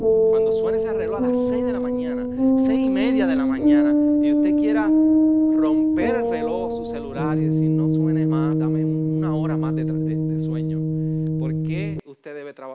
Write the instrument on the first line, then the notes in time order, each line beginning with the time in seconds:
tuba
0.00 A3
1.17 B3
2.37 C4
3.61 D4
4.79 D#4
5.99 A#3
7.15 D#3